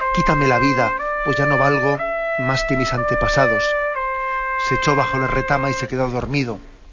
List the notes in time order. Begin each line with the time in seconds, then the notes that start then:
0.00 C5
0.98 D5
1.98 E5
2.96 D5
3.95 C5